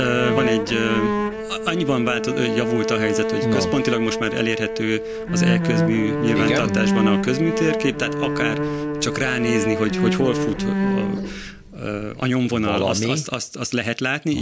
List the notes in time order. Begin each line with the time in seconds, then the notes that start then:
0.00 A3
0.71 G#3
1.32 A3
5.28 F3
5.60 E3
5.95 D3
6.59 G3
7.25 A3
7.92 D3
9.22 A3
9.89 F#3
10.19 D3
10.57 G3